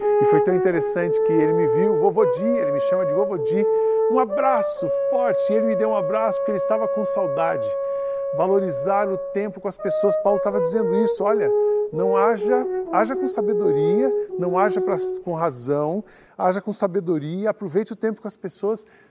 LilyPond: \new Staff \with { instrumentName = "horn" } { \time 4/4 \tempo 4 = 126 gis'4 fis'8 gis'8 a'2~ | a'8 b'8 cis''2 a'4~ | a'4 d''4 cis''2~ | cis''1~ |
cis''1~ | cis''8 dis''4 cis''8 b'8 ais'4 gis'8~ | gis'4 ais'4 gis'8 fis'8 e'8 fis'8 | gis'2 fis'2 | }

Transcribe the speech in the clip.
E foi tão interessante que ele me viu, vovô Di, ele me chama de vovô Di, um abraço forte. E ele me deu um abraço porque ele estava com saudade. Valorizar o tempo com as pessoas. Paulo estava dizendo isso, olha, não haja, haja com sabedoria, não haja pra, com razão, haja com sabedoria, aproveite o tempo com as pessoas,